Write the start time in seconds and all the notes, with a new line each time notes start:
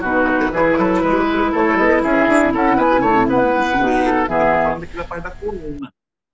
0.00 B2 D#4 F#4 B4
0.50 E3 E4 G#4
0.78 F#3 A4
1.01 G#3 B4
1.51 A3 A4 C#5
1.76 B3 D#5
2.02 C#4 G#4 E5
2.27 D4
2.53 C#4 A4 F#5
2.75 B3 B4 G#5
3.00 A3 C#5 A5
3.26 B3 B4 F#5
3.78 B2 D#4
4.04 A4
4.27 E3 B3 G#4 E5